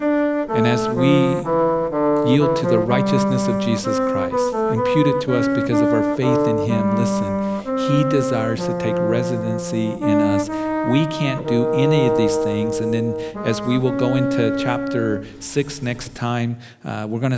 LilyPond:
\new Staff \with { instrumentName = "bassoon" } { \time 4/4 \tempo 4 = 126 d'4 a4 f4 e4 | d4 e8 f8 g2 | c'4 b8 a8 b4 cis'4 | d'4 d4 g2 |
c'2 f2~ | f4 d'4 dis'2 | dis1 | gis4 cis'2. | }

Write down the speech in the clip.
and as we yield to the righteousness of Jesus Christ, imputed to us because of our faith in Him, listen, He desires to take residency in us. We can't do any of these things. And then, as we will go into chapter six next time, uh, we're going to